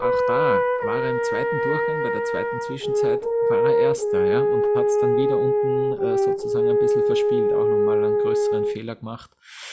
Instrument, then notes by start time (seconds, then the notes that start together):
horn
0.00 B4
0.79 A#4
2.80 G#4
3.22 A#4
3.98 G#4
5.98 G4
6.39 G#4